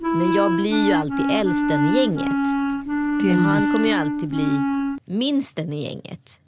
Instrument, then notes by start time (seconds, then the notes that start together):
clarinet
0.00 E4
0.67 D4
1.06 C#4
1.41 D4
2.11 C#4
2.85 D4
4.27 C#4